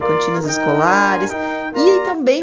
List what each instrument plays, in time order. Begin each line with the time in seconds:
0.00 tuba A#3, trombone F4, horn A#4, trumpet D5
0.43 trombone D#4, tuba D#4, trumpet G5
0.85 tuba D4, trombone F4, trumpet G#5
1.29 trombone D#4, tuba D#4, trumpet G5
1.71 tuba A#3, trombone F4, horn D5, trumpet A#5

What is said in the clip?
cantinas escolares, e também